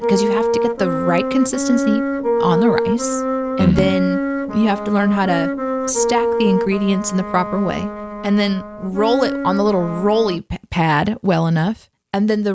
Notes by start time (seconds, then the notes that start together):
0.00 A#3
0.76 C4
1.50 C#4
2.22 A#3
2.96 C4
3.73 C#4
4.47 G#3
5.22 C#4
5.56 C4
5.93 A#3
6.70 G#3
8.92 C#4
9.63 G#3